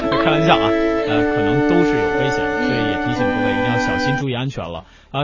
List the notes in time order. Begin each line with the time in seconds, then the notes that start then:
0.00 C#4 E4 A4 E5
1.04 D4 F#5
2.09 C#4
3.14 B3 B4 G5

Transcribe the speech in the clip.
开玩笑啊，呃，可能都是有危险的，嗯所以也提醒各位一定要小心，注意安全了啊。